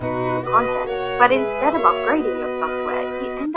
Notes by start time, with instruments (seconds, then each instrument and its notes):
0.00 tuba B2, horn D#4, violin F#4, flute B4
0.42 tuba B3, horn F#4, violin B4, flute D#5
0.85 tuba A#3, violin C#5, flute F#5
1.29 tuba G#3, horn G#4, violin B4, flute E5
1.73 tuba A#3, horn F#4, violin C#5
2.14 tuba B3, violin B4, flute D#5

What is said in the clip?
to view the content. But instead of upgrading your software, you end